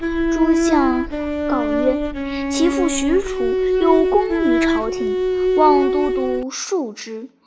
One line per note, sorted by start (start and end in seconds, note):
0.00 1.07 E4
1.10 2.14 D4
2.14 3.21 C#4
3.23 4.29 F#4
4.29 4.81 E4
4.81 6.42 F#4